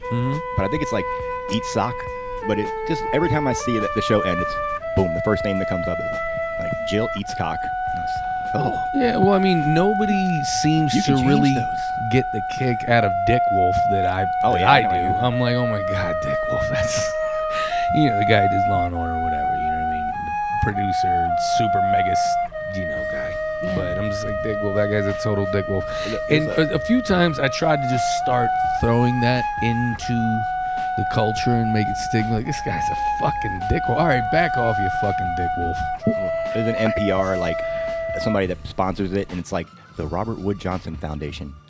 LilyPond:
\new Staff \with { instrumentName = "flute" } { \time 4/4 \tempo 4 = 50 b'2 a'4 d''4 | e''2 fis''2~ | fis''2~ fis''8. f''4 fis''16~ | fis''8. dis''2 f''4 fis''16~ |
fis''8. gis''8 fis''8 f''4 dis''4~ dis''16~ | dis''2. f''8 fis''8 | gis''4 fis''2 gis''4 | fis''2 e''2 | }